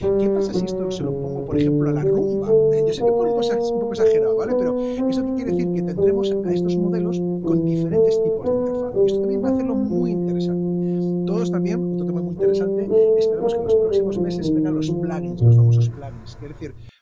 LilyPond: \new Staff \with { instrumentName = "tuba" } { \time 4/4 \tempo 4 = 121 g4 fis4 cis4 d4 | g4 a4 ais2 | a4 b4 c'4 f4 | g4 f2 e4 |
a4 b4 g4 c'4 | f1~ | f4 g4 a4 ais8 a8 | g8 f8 dis4 f4 ais,4 | }